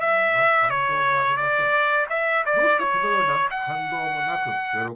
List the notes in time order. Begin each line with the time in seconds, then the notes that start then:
0.00 E5
0.69 C#5
1.36 D5
2.09 E5
2.45 D5
2.79 C#5
3.50 F#5